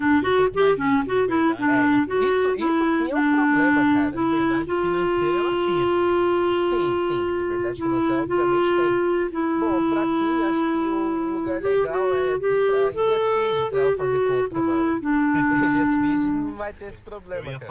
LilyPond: \new Staff \with { instrumentName = "clarinet" } { \time 4/4 \tempo 4 = 116 d'8 fis'8 g'8 cis'8 fis'8 e'8 d'4 | fis'4 e'4 d'2 | e'4 f'2.~ | f'2. e'4 |
f'2 e'2~ | e'2~ e'8 g'8 fis'4 | g'4 a'4. g'8 fis'4 | e'4 d'2. | }